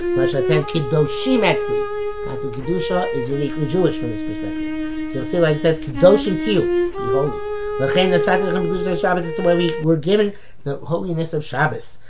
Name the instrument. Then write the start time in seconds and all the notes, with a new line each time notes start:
viola
0.00 F4
0.33 F#4
0.61 G#4
2.64 A#4
3.31 D#4
5.94 C#4
6.24 D#4
6.57 F4
6.93 G4
7.26 G#4
9.22 A#4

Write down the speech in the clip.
Mashatem kiddoshim etzli. Concept kedusha is uniquely Jewish from this perspective. You'll see like it says kiddoshim tiyu, be holy. L'chein nasati lechem Shabbos is the way we were given the holiness of Shabbos.